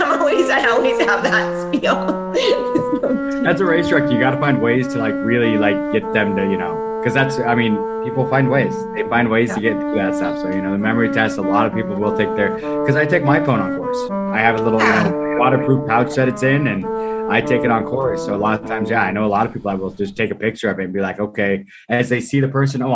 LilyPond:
\new Staff \with { instrumentName = "bassoon" } { \time 4/4 \tempo 4 = 100 cis'8 c'8 ais4 f4 fis4 | b4 cis'4 d'2 | cis'4 d'4 a2~ | a1 |
d'2 cis'4 d'8 fis8 | a4 d4 d'8 cis'8 b8 g8 | a4 d2 gis4 | a4 d4 e4 a,4 | }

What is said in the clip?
I'm always I always have that spiel. There's no- As a race director, you got to find ways to like really like get them to you know because that's I mean people find ways they find ways to get to that stuff. So you know the memory test, a lot of people will take their because I take my phone on course. I have a little you know, ah. waterproof pouch that it's in, and I take it on course. So a lot of times, yeah, I know a lot of people I will just take a picture of it and be like, okay, as they see the person, oh,